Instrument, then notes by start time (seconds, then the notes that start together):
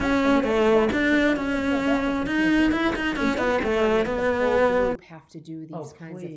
cello
0.00 C#4
0.43 A3
0.92 D4
1.36 C#4
2.26 D#4
2.71 E4
2.95 D#4
3.16 C#4
3.37 B3
3.63 A3
4.05 B3